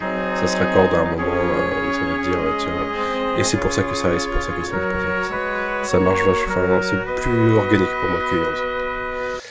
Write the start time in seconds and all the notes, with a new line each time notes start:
0.00 F#3 C4 D#4 G#4
1.17 F3 C#4 G#4 C#5
1.75 C#3
2.36 G#3 D#5
2.94 C4
3.51 C#3 F4 C#5
4.71 F#3 F#4 A#4
5.29 G#3 B4
5.88 A#3 C#5
6.46 F#3 A#4
7.05 B3 B4 D#5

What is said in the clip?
Ça se raccorde à un moment euh, où ça va te dire, euh, tiens, et c'est pour ça que ça, et c'est pour ça que ça, et c'est pour ça que ça. Ça marche vachement. Enfin, c'est plus organique pour moi que Heroes.